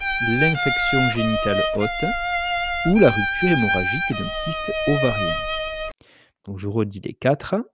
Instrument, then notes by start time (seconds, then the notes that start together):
violin
0.00 G5
0.54 F5
1.16 D#5
1.79 F5
2.94 G5
4.11 D#5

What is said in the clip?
l'infection génitale haute ou la rupture hémorragique d'un kyste ovarien. Donc, je redis les quatre.